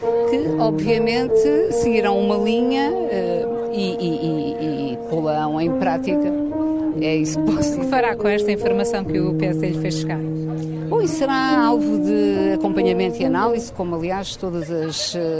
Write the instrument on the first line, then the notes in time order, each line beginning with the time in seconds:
tuba
0.02 A#3
0.42 D#3
0.85 A#3
1.27 A3
1.69 A#3
5.65 C4
6.07 D4
6.50 D#4
6.91 D#3
7.33 D#4
7.56 D4
7.76 C4
7.96 A#3
8.17 G#3
8.61 A#3
9.05 D#3
11.08 D#4
11.48 D4
12.35 D#4
12.78 A#3
13.19 C4
13.41 A#3